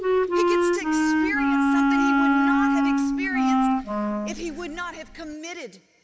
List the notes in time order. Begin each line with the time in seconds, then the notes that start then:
0.00 F#4
0.28 F4
0.80 D#4
1.32 C#4
3.30 C4
3.83 G#3